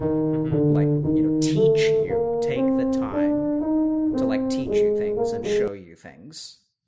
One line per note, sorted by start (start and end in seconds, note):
0.00 0.50 D#3
0.50 1.02 D3
1.03 1.55 D#3
1.55 2.07 A3
2.09 2.55 A#3
2.55 3.07 C4
3.12 3.60 D4
3.60 4.12 D#4
4.13 4.65 C4
4.68 5.17 G#3
5.17 5.42 A#3
5.44 5.68 G#3